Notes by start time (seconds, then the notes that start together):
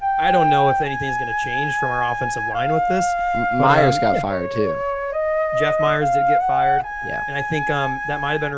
0.00 G5
0.84 G#5
2.53 F5
4.28 C#5
5.12 D#5
6.00 F5
6.39 F#5
6.82 G#5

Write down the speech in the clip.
I don't know if anything is going to change from our offensive line with this. Myers but, um, got yeah. fired too. Jeff Myers did get fired. Yeah. And I think um, that might have been a